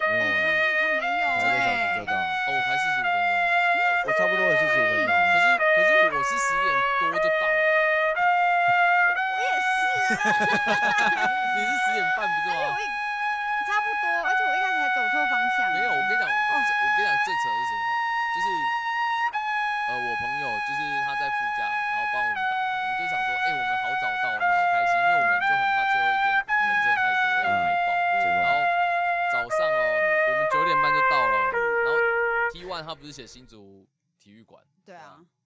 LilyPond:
\new Staff \with { instrumentName = "trumpet" } { \time 4/4 \tempo 4 = 59 dis''4 f''4 fis''4 f''4 | dis''4 f''8 dis''8 cis''4 dis''4 | f''4 fis''4 gis''4 fis''4 | gis''2 fis''2 |
gis''4 ais''2 gis''4~ | gis''2 fis''2 | f''4 g''4 gis''8 fis''8 f''4~ | f''4 dis''4 c''4 ais'4 | }